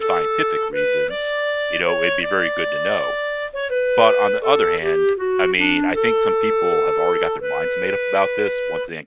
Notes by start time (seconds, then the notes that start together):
0.00 A4
0.72 B4
1.09 D5
1.85 C#5
2.22 D5
3.53 C#5
3.70 B4
4.42 A4
4.81 G4
5.16 F#4
5.57 D4
5.93 A4
7.41 B4